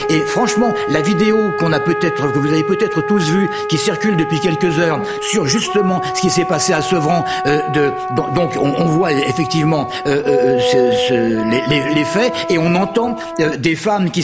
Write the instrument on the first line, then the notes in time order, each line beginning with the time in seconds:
trombone
0.00 G#4
5.64 F#4
10.21 B3
11.33 E4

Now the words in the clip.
Et franchement, la vidéo qu'on a peut-être, que vous avez peut-être tous vue, qui circule depuis quelques heures, sur justement ce qui s'est passé à Sevran, euh, donc on, voit effectivement euh, les, les fait et on entend euh, des femmes qui